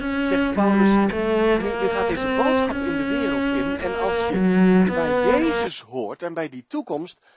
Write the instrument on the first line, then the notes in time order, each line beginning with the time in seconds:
cello
0.00 C#4
0.55 G3
1.11 A3
1.60 A#3
2.16 C4
2.71 C#4
3.80 A#3
4.33 F#3
4.88 B3
5.42 A#3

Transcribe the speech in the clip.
zegt Paulus, nu, nu gaat deze boodschap in de wereld in, en als je bij Jezus hoort en bij die toekomst,